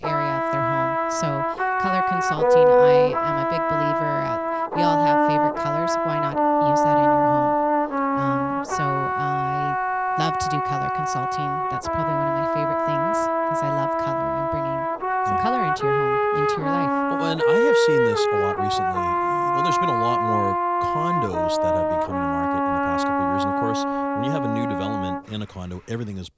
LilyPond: \new Staff \with { instrumentName = "trombone" } { \time 4/4 \tempo 4 = 76 e'2 fis'4 b4 | e'2 d'4 e'4 | d'2 cis'4 fis'4~ | fis'2. e'4~ |
e'2. fis'4 | gis'4 cis'4 ais'4 gis'8 fis'8 | f'2. dis'4 | cis'1 | }